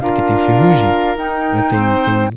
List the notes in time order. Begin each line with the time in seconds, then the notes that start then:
0.00 D4 F4 A#4 F5
1.16 D#4 G5
1.72 C4 C5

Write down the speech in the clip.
porque tem ferrugem. Né? Tem, tem,